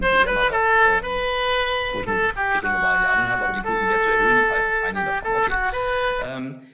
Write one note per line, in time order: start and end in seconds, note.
0.01 0.25 C5
0.25 0.51 B4
0.51 1.02 A4
1.02 2.06 B4
2.06 2.32 A4
2.35 2.62 G4
2.62 3.64 F#4
3.64 4.94 A4
4.94 5.20 G4
5.24 5.49 A4
5.49 5.72 F#4
5.72 6.24 B4